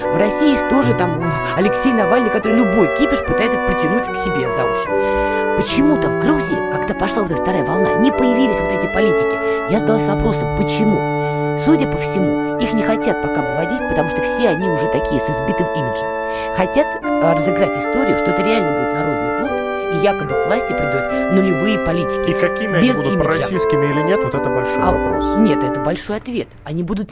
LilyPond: <<
  \new Staff \with { instrumentName = "trumpet" } { \time 4/4 \tempo 4 = 74 b'4. cis''8 d''4 e''4 | d''4 fis''8 cis''8 b'4 cis''4~ | cis''4 d''4 e''2 | fis''2.~ fis''8 e''8 |
fis''4 gis''4 a''2~ | a''4 f''2. | g''4 f''4 e''4 d''4~ | d''4 c''4 b'4 a'4 | }
  \new Staff \with { instrumentName = "horn" } { \time 4/4 fis'2 b'4 cis''4 | b'4 ais'4 b'8 a'8 g'4 | fis'8 e'8 fis'4 b'4 a'4~ | a'1~ |
a'4 b'4 cis''2~ | cis''4 d''2.~ | d''4 c''8 d''4 c''4. | b'4 a'4 g'2 | }
  \new Staff \with { instrumentName = "trombone" } { \time 4/4 d'4. e'8 fis'4 g'4 | fis'4. e'8 d'4 e'4 | d'8 cis'8 d'2 cis'4 | d'1~ |
d'2 e'2~ | e'4 f'8 g'8 a'2 | g'1~ | g'4 e'8 d'16 c'16 d'2 | }
  \new Staff \with { instrumentName = "tuba" } { \time 4/4 b4 b,4 b4 ais4 | b4 fis4 g4 e4 | fis4 b8 a8 g4 a4 | d2. d'4~ |
d'8 cis'8 b4 a2~ | a4 d'2. | b8 g8 a8 b8 c'4 g4~ | g4 a4 b8 c'8 d'4 | }
>>